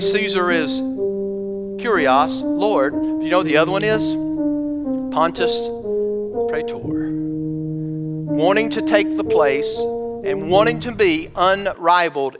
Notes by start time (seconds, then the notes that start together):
0.00 G3
0.48 C4
0.96 G3
1.94 C4
2.40 D4
2.92 D#4
3.40 D#3
3.90 D#4
4.36 D4
4.84 C4
5.37 A#3
5.82 G#3
6.33 A#3
6.83 D#3
8.27 D4
8.75 D#4
9.25 A3
9.74 A#3
10.22 G3
10.50 D#3